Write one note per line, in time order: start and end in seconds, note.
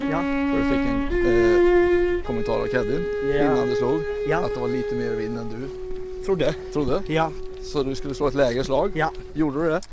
0.00 1.10 C#4
1.10 2.21 F4
2.24 5.57 G#4
5.57 9.42 F#4